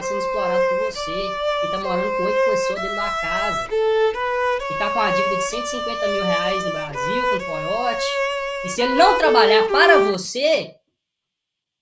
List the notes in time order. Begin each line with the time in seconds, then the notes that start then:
0.00 C5
0.95 D5
1.83 C5
2.76 E5
3.70 A4
4.14 B4
4.59 C#5
5.50 D5
6.94 B4
7.39 C#5
8.78 B4
9.22 A4
9.68 G4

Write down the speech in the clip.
sendo explorado por você e está morando com oito pessoas dentro da casa e está com uma dívida de 150 mil reais no Brasil com coiote e se ele não trabalhar para você,